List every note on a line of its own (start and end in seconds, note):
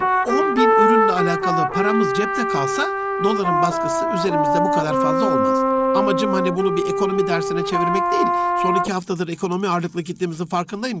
0.00 0.27 F#4
0.28 0.56 G4
0.56 1.13 A4
1.16 1.42 G4
1.42 1.70 F#4
1.72 3.43 G4
3.43 3.71 F4
3.71 4.28 E4
4.28 4.85 D4
4.86 6.57 C4
6.57 7.72 G4
7.72 8.86 F4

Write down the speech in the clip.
10 bin ürünle alakalı paramız cepte kalsa doların baskısı üzerimizde bu kadar fazla olmaz. Amacım hani bunu bir ekonomi dersine çevirmek değil. Son iki haftadır ekonomi ağırlıklı gittiğimizin farkındayım.